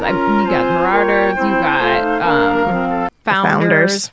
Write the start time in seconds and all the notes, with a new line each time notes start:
0.00 C#4 F4 A#4 A#5
0.44 C4 C5 G#5
0.91 A#3 C#5 G5
1.35 C4 E4 C5
1.78 A3 F4 F5
1.98 D#4
2.21 A#3 D4 A#4
2.65 F3 C4
2.90 A4